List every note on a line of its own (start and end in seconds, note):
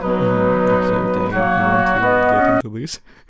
0.00 1.33 B2
0.00 1.33 F#3
0.00 1.30 D#4
0.00 1.32 B4
1.30 1.99 F#3
1.30 1.98 A#3
1.30 2.61 F#4
1.30 1.99 C#5
1.98 2.61 B3
1.98 2.33 B3
1.98 2.61 D#5
2.34 2.61 C#4